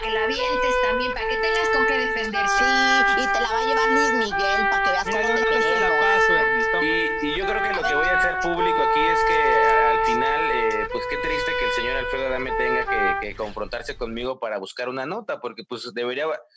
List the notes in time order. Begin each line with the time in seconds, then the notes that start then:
0.00 A4
0.37 B4
1.19 A4
2.32 G4
3.49 A4
4.29 G4
5.04 A4
7.40 G4
7.81 F#4
8.57 A4
10.89 B4
12.47 A4
12.86 G4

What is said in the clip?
que la vientes también, para que tengas con qué defenderte. Sí, y te la va a llevar Luis Miguel para que veas Mira, cómo te una vez te la paso, Ernest. toma. Y, y yo creo que A lo ver. que voy a hacer público aquí es que al final, eh, pues qué triste que el señor Alfredo Adame tenga que, confrontarse conmigo para buscar una nota, porque pues debería